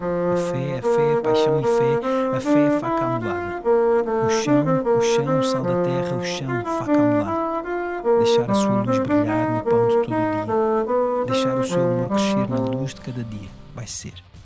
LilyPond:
\new Staff \with { instrumentName = "bassoon" } { \time 4/4 \tempo 4 = 149 f2 ais4 dis4 | ais4 c'4 d'4 e'4 | f'4 ais4 a4 d'8 c'8 | ais4 c'4 f2 |
f'8 e'8 d'4 e'4 f'4 | ais4 g4 c'8 d'8 dis'4 | ais4 dis'4 a4 b4 | c'4 f4 g4 c4 | }